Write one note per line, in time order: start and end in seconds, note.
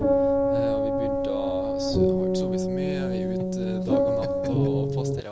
0.00 1.94 C#4
1.94 3.88 F#3
3.89 4.52 C#4
4.52 5.17 C#3